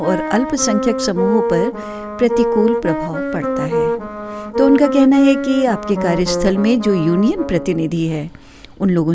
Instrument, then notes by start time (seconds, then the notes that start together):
bassoon
0.00 D#4
0.56 C4
1.15 A#3
1.72 G#3
2.27 A#3
2.82 D#4
3.11 C#4
3.40 C4
3.69 A#3
3.98 G#3
4.53 A#3
4.80 C4
5.10 C#4
5.66 G#3
5.94 F#3
6.24 F3
6.53 C#3
6.78 G#3
7.34 C#3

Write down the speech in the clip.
और अल्पसंख्यक समूहों पर प्रतिकूल प्रभाव पड़ता है। तो उनका कहना है कि आपके कार्यस्थल में जो यूनियन प्रतिनिधि है, उन लोगों